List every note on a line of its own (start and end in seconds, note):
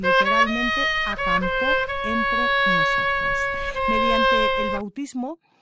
0.03 0.24 C5
0.24 0.45 C#5
0.45 1.16 D#5
1.17 1.40 C#5
1.41 1.87 C5
1.87 3.74 C#5
3.74 4.80 C5